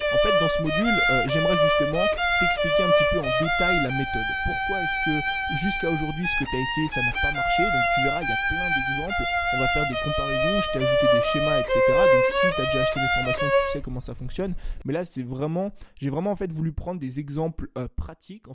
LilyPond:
\new Staff \with { instrumentName = "violin" } { \time 4/4 \tempo 4 = 139 d''4. dis''8 f''4 d''4~ | d''8 dis''8 f''4 d''4. dis''8 | f''4 g''2.~ | g''2~ g''8 gis''8 ais''4 |
gis''8 g''8 f''2 g''4~ | g''4 f''2 dis''4~ | dis''4 d''4 dis''4 c''4~ | c''8 cis''8 dis''4 f''8. dis''16 cis''4 | }